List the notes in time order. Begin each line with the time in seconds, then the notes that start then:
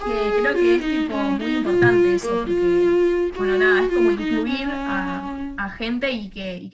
0.00 G#4
0.54 F4
0.80 D#4
1.11 C#4
1.40 D#4
1.64 F4
2.23 A#3
2.46 F4
3.35 F#4
3.89 F4
4.18 D#4
4.46 C#4